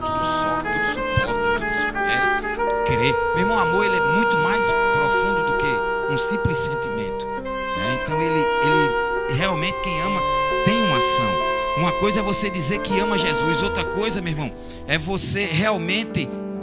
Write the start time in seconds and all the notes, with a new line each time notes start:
0.00 D#4
0.63 G#4
0.96 C5
1.27 A#4
1.60 G#4
1.93 G4
2.42 G#4
2.57 A#4
7.44 C5
8.09 A#4
9.38 C5
12.89 A#4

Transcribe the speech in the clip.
Tudo sofre, tudo suporta, tudo espera, crê. Meu irmão, amor ele é muito mais profundo do que um simples sentimento. Né? Então ele, ele realmente quem ama tem uma ação. Uma coisa é você dizer que ama Jesus, outra coisa, meu irmão, é você realmente